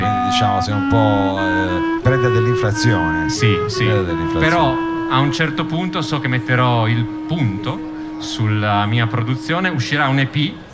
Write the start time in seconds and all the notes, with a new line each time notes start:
0.00 B3
0.67 C#4
1.35 D#4
1.67 E4
2.02 F#4
2.71 D#4
3.36 G#4
3.70 F#4
4.05 E4
5.38 D#4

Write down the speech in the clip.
quindi diciamo sei un po' eh, preda dell'inflazione. Sì, sì. Dell'inflazione. Però a un certo punto so che metterò il punto sulla mia produzione, uscirà un EP